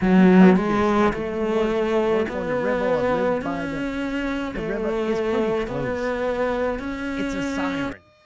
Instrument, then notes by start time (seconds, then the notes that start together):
cello
0.01 F#3
0.56 G#3
1.13 A3
2.28 B3
3.41 C#4
4.55 A3
5.67 B3
6.79 C#4